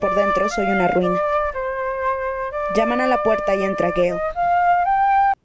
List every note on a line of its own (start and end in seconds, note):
0.00 0.50 D5
0.50 1.01 F5
1.01 1.52 D5
1.53 2.51 C5
2.51 4.04 D5
4.07 4.32 D#5
4.34 4.84 F5
4.84 5.34 G5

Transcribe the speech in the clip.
por dentro soy una ruina. Llaman a la puerta y entra Gale.